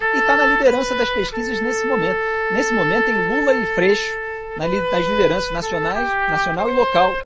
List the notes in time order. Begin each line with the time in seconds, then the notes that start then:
0.00 A4
0.65 B4
1.32 A4
4.62 B4
5.61 A4
5.94 G4
6.58 C5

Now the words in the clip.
e está na liderança das pesquisas nesse momento. Nesse momento tem Lula e Freixo na, nas lideranças nacionais, nacional e local,